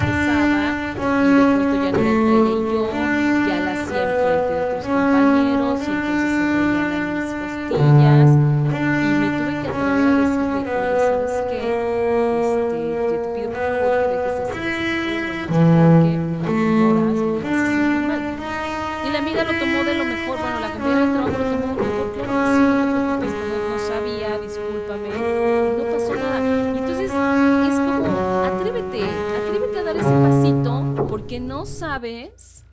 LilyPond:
\new Staff \with { instrumentName = "double bass" } { \time 4/4 \tempo 4 = 62 d'4 cis'4 a4 d'4 | b4 cis'4 d'2 | d4 d'4 cis'4 b4 | ais2 b4 e'4 |
e4 a4 d'4 dis'4 | e'4 dis'8 cis'8 c'8 gis8 cis'4 | gis2 ais4 c'4 | cis'4 fis4 gis4 cis4 | }